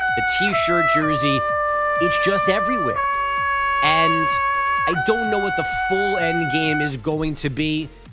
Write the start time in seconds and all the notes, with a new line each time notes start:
0.00 F#5
0.51 E5
1.01 D5
2.95 C#5
4.94 F#5